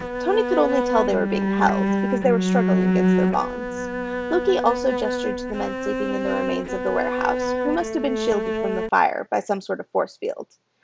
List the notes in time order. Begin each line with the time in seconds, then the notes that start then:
0.00 B3
1.10 G3
2.22 F#3
3.34 B3
5.54 C4
6.68 B3
7.78 A3